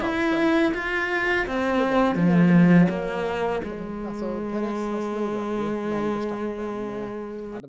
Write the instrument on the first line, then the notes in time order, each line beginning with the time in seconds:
cello
0.00 E4
0.74 F4
1.46 C4
2.15 F3
2.89 A#3
3.63 G#3